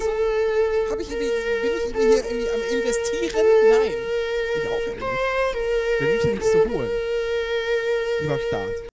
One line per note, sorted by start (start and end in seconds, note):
0.00 1.09 A4
1.10 1.93 A#4
1.93 2.21 A4
2.23 3.33 A#4
3.33 3.87 A4
3.87 4.98 A#4
5.00 5.53 C5
5.53 6.37 A#4
6.40 6.68 A4
6.68 8.89 A#4